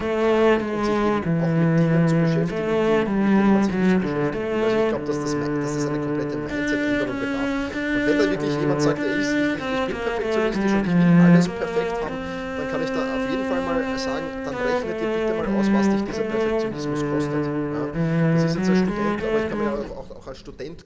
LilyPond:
\new Staff \with { instrumentName = "cello" } { \time 4/4 \tempo 4 = 97 a4 gis4 e2 | a4 g4 fis8 d8 a4 | d2~ d8 d'4 cis'8~ | cis'8 d'4 d4 d'4 c'8 |
ais8 a8 g8 f4 ais4 c'8~ | c'2.~ c'8 b8 | a4 g4 a4 d4~ | d4 e4 fis8 gis8 a8 gis8 | }